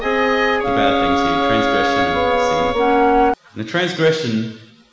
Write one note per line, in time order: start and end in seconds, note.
0.00 0.62 C4
0.00 2.74 G#4
0.00 0.59 D#5
0.00 0.62 G#5
0.59 2.12 C#4
0.59 3.32 C#5
0.59 2.75 F5
2.12 2.73 B3
2.73 3.33 A#3
2.73 3.34 C#4
2.73 3.34 F#5